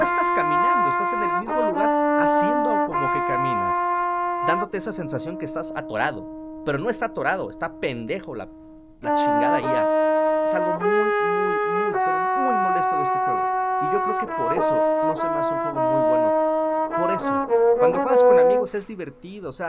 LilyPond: \new Staff \with { instrumentName = "trombone" } { \time 4/4 \tempo 4 = 103 f'2~ f'8 dis'8 d'4~ | d'4 f'2. | dis'1~ | dis'2.~ dis'8 d'8~ |
d'8 dis'2 gis'4.~ | gis'8 fis'2.~ fis'8~ | fis'8 e'8 dis'4 e'4 dis'4~ | dis'4 e'8 cis'8 ais8 b16 cis'16 b4 | }